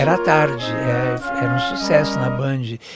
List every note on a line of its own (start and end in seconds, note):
0.00 0.58 A#3
0.00 0.60 F4
0.00 0.57 A#4
0.00 0.59 C#5
0.57 1.19 C4
0.57 1.18 D#4
0.57 0.87 G#4
0.57 1.20 D#5
0.89 1.19 F#4
1.18 2.39 C#4
1.18 1.80 C#4
1.18 1.80 F4
1.18 1.78 F5
1.78 2.40 G3
1.78 2.40 A#4
1.78 2.39 D#5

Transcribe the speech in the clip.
Era à tarde, é, era um sucesso na Band,